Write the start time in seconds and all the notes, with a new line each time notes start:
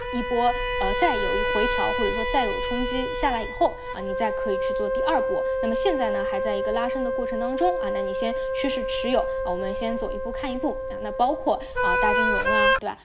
0.00 B4
3.96 C5
11.75 B4
12.44 C5